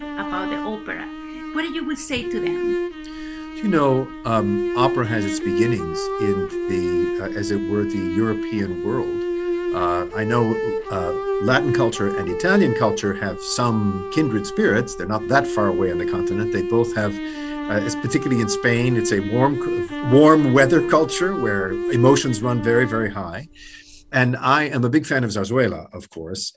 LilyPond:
\new Staff \with { instrumentName = "viola" } { \time 4/4 \tempo 4 = 83 d'4 dis'2 f'4 | dis'2 f'4 dis'8 f'8 | g'4 f'4 e'2 | f'2 a'4 g'4 |
f'8 g'8 a'4 g'2~ | g'4 f'2~ f'8 dis'8 | d'4 g'4 f'8 dis'8 f'8 d'8 | dis'8 f'8 g'4 f'8. dis'16 d'4 | }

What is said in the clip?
about the opera, what do you would say to them? Do you know, um, opera has its beginnings in the, uh, as it were, the European world. Uh, I know uh, Latin culture and Italian culture have some kindred spirits. They're not that far away on the continent. They both have, uh, it's particularly in Spain, it's a warm, warm weather culture where emotions run very, very high. And I am a big fan of zarzuela, of course.